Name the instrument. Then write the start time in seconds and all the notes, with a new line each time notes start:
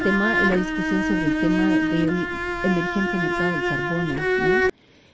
cello
0.00 F4
0.55 D#4
2.08 F4
4.18 F#4